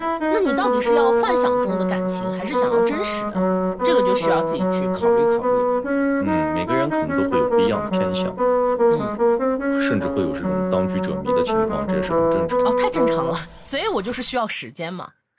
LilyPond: \new Staff \with { instrumentName = "bassoon" } { \time 4/4 \tempo 4 = 144 e'8 dis'8 cis'8 b8 ais4 b4 | fis2 b8 ais8 gis4 | fis4 b4 e4 fis4 | ais4 b4 cis'4 dis'4 |
e'8 dis'8 cis'8 b8 ais8 gis8 fis4 | b4 ais8 gis8 ais8 c'8 cis'4 | cis4 fis2 b8 a8 | gis8 fis8 e4 b4 e4 | }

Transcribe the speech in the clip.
那你到底是要幻想中的感情，还是想要真实的？这个就需要自己去考虑考虑了。嗯，每个人可能都会有不一样的偏向，嗯，甚至会有这种当局者迷的情况，这也是很正常。哦，太正常了，所以我就是需要时间嘛。